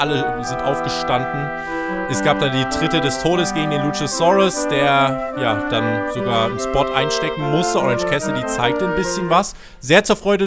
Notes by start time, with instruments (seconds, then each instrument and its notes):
0.00 bassoon D#3, clarinet B3, oboe F#4, flute F#5
0.41 bassoon E3, oboe G4, flute E5
1.65 clarinet E4, flute B4
1.88 bassoon F#3
2.09 bassoon G3, clarinet D4
2.45 bassoon C3, clarinet C4, flute E5
2.68 bassoon D3
2.90 bassoon E3
3.09 bassoon C3
3.29 bassoon G3, clarinet B3, flute D5
4.11 bassoon C4, clarinet E4, flute C5
4.52 bassoon B3, clarinet D4, flute D5
4.90 clarinet C4, bassoon C4, flute E5
5.31 clarinet D4, oboe F#4, flute D5
5.70 oboe G4
5.77 bassoon B3
6.14 bassoon G3, clarinet G4, oboe B4
6.54 bassoon C4, oboe C5, flute E5
6.96 bassoon A#3
7.38 bassoon A3, clarinet F4, flute F5
7.76 bassoon G3, oboe A#4, flute D5
7.97 bassoon F3, oboe A4
8.17 bassoon G3, clarinet D#4, oboe A#4, flute D#5
8.39 bassoon A3, clarinet C4, oboe C5
8.60 bassoon A#3, clarinet D4, oboe A#4, flute D5
8.81 clarinet D#4
9.01 bassoon F3, clarinet F4, flute C5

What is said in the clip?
alle sind aufgestanden. Es gab dann die Dritte des Todes gegen den Luchasaurus, der ja dann sogar einen Spot einstecken musste. Orange Cassidy zeigte ein bisschen was. Sehr zur Freude